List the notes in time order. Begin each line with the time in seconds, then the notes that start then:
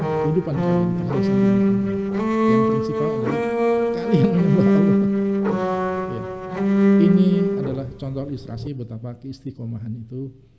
0.00 D#3
0.55 F3
1.13 G3
2.18 A3
3.30 A#3
4.37 G3
5.49 F#3
6.56 G3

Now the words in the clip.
kehidupan kalian, perhiasan dunia kalian. Yang prinsipal adalah kalian menyembah Allah. Iya. Ini adalah contoh ilustrasi betapa keistiqomahan itu